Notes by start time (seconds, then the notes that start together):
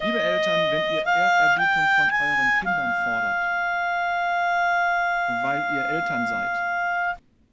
0.00 D#5
1.05 F5
1.58 G5
2.10 G#5
2.64 F5